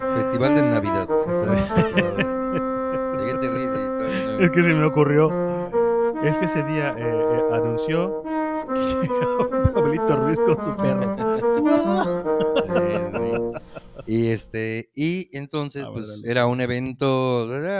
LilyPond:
\new Staff \with { instrumentName = "bassoon" } { \time 4/4 \tempo 4 = 142 c'4 d'4 e'8 dis8 f8 g8 | a8 f8 c'2.~ | c'1~ | c'8 f4 ais4 dis'4.~ |
dis'8 dis2. dis'8~ | dis'8 c'4 b4 c'8 ais8 a8~ | a8 ais8 gis8 g4 a8 ais8 d'8 | g8 f8 dis4 f4 ais,4 | }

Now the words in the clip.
Festival de Navidad. de Está los bien. patinadores. ¿De qué te ríes? si todavía no- Es que se me ocurrió. Es que ese día eh, eh, anunció que llegaba Pablito Ruiz con su perro. Sí, sí. Y este, y entonces, Ah, pues, era un evento, ¿verdad?